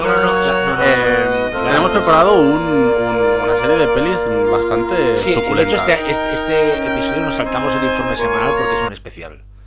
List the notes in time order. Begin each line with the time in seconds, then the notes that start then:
0.00 F#3 A#3 F#4 C#5
0.75 B2 B3 D#5
1.51 A3 C4 F4
2.24 A#3 D5
4.44 F4
5.21 F4 A#4 F5
5.95 D#4 G5
6.69 C#4
7.43 C4 C5 G#5
8.16 A#3 F4 C#5
8.56 A#5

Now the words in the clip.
No, no, no, la- no, no, Eh, tenemos antes. preparado un- un- una serie de pelis bastante Sí, y de hecho suculentas. este, este, este episodio nos saltamos el informe semanal porque es un especial.